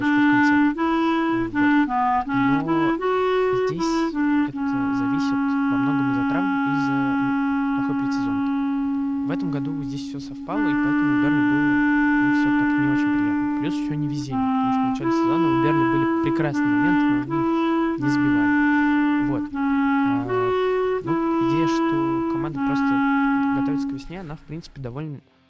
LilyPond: \new Staff \with { instrumentName = "clarinet" } { \time 4/4 \tempo 4 = 80 d'4 e'4 d'8 b8 cis'8 e'8 | fis'4 e'8 d'8 cis'2~ | cis'1~ | cis'2 d'2~ |
d'2. c'4 | e'2 d'4 e'4 | d'2 cis'4 fis'4 | e'2 cis'2 | }